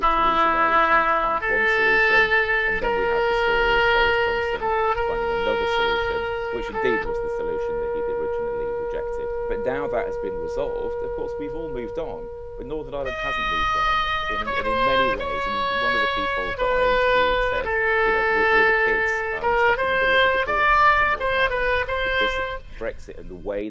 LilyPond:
\new Staff \with { instrumentName = "oboe" } { \time 4/4 \tempo 4 = 85 e'2 a'2 | ais'2~ ais'8 a'8 ais'4~ | ais'4. a'8 ais'2~ | ais'1~ |
ais'2~ ais'8 dis''4.~ | dis''8 cis''16 c''8. cis''2 b'8~ | b'4 a'2~ a'8 ais'8 | c''4 d''4 c''8 b'8 c''4 | }